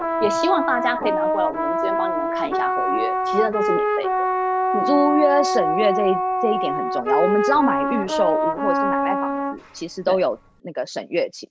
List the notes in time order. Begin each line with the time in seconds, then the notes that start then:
0.00 E4
1.03 D#4
1.53 E4
2.51 F#4
3.52 G#4
4.03 F#4
7.05 G#4
7.57 C#4
8.07 D#4
8.56 C#4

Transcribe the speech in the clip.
也希望大家可以拿过来，我们这边帮你们看一下合约，其实那都是免费的。嗯、租约审阅这一这一点很重要。我们知道买预售屋或者是买卖房子，其实都有那个审阅期。